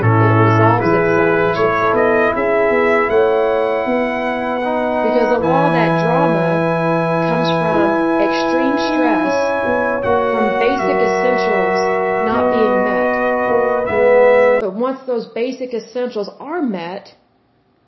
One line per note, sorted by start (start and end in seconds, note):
0.00 0.78 A2
0.00 0.77 C#4
0.00 0.78 E4
0.00 0.79 A4
0.77 1.56 E3
0.77 4.62 E4
0.77 1.55 G#4
0.77 1.55 B4
1.55 1.93 A3
1.55 2.33 A4
1.55 1.93 C#5
1.93 2.31 B3
1.93 2.33 D#5
2.33 2.69 C#4
2.33 3.10 G#4
2.33 3.09 E5
2.69 3.08 B3
3.09 3.85 A3
3.09 3.87 C#5
3.09 5.40 F#5
3.85 5.39 B3
3.85 9.22 B4
4.64 5.40 D#4
5.40 7.70 E3
5.40 10.01 E4
5.40 10.03 G#5
7.73 8.86 E4
8.86 9.24 D#4
9.22 9.62 C#4
9.22 10.76 C#5
9.65 10.04 B3
10.02 10.79 A#3
10.02 13.84 F#4
10.02 10.78 F#5
10.78 12.30 F#3
10.78 12.33 A#4
10.78 12.32 E5
12.30 13.46 B3
12.30 14.61 B4
12.30 13.86 D#5
13.48 13.86 A#3
13.84 14.61 G#3
13.84 14.61 B3
13.84 14.61 E5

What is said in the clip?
it resolves itself, I should say. Because a lot of that drama comes from extreme stress from basic essentials not being met. But once those basic essentials are met,